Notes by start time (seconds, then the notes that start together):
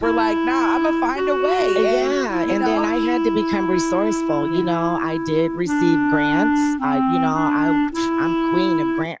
0.01 E4
1.14 F#4
2.28 E4
5.66 D4
6.79 C4
7.33 D4
7.92 E4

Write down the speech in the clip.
were like, nah, I'm gonna find a way. And, yeah and then i had to become resourceful Yeah. you know i did receive grants. I you know i i'm queen of grant